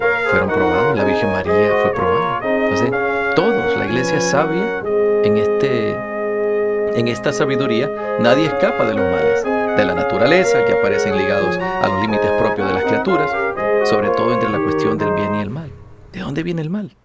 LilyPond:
<<
  \new Staff \with { instrumentName = "trumpet" } { \time 4/4 \tempo 4 = 124 f''4 fis''4 gis''4 dis''4 | cis''4 dis''4 f''4 fis''4 | gis''4 fis''4 dis''2~ | dis''1~ |
dis''4. f''4 fis''4 gis''8 | fis''8 f''2 fis''8 gis''4 | ais''4 gis''4 fis''4 f''4 | dis''4 cis''2 c''4 | }
  \new Staff \with { instrumentName = "horn" } { \time 4/4 cis''8 c''8 ais'4 gis'8 cis''8 c''4 | ais'4 gis'2 ais'4 | b'4 ais'4 gis'2~ | gis'1~ |
gis'8 c''4 cis''2 dis''8~ | dis''8 cis''2.~ cis''8~ | cis''4 c''4 ais'4 gis'8 ais'8 | c''2 ais'4 gis'4 | }
  \new Staff \with { instrumentName = "trombone" } { \time 4/4 ais'8 gis'8 fis'8 f'8 dis'4 gis'8 fis'8 | f'4 dis'4 cis'2~ | cis'2 c'2~ | c'1~ |
c'8 gis'2 ais'4 gis'8~ | gis'4. ais'4. gis'4 | fis'8 f'8 dis'4 cis'8 dis'8 f'8 g'8 | gis'8 fis'8 f'4 g'4 dis'4 | }
  \new Staff \with { instrumentName = "tuba" } { \time 4/4 ais4 dis'8 cis'8 c'8 ais8 gis4 | ais4 c'4 cis'4 ais4 | f4 fis4 gis2~ | gis1~ |
gis4. cis'4 c'8 ais8 c'8~ | c'8 cis'4 ais4 gis8 fis8 f8 | fis4 gis4 ais8 c'8 cis'4 | gis4 ais4 dis4 gis4 | }
>>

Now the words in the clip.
fueron probados, la Virgen María fue probada. Entonces, todos, la iglesia es sabia en este en esta sabiduría nadie escapa de los males, de la naturaleza que aparecen ligados a los límites propios de las criaturas, sobre todo entre la cuestión del bien y el mal. ¿De dónde viene el mal?